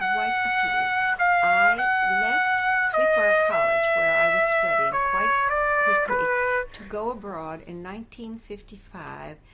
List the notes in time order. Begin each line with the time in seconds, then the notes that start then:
0.00 F#5
1.18 F5
1.77 F#5
2.93 D#5
3.51 E5
4.92 C#5
5.49 D5
6.09 B4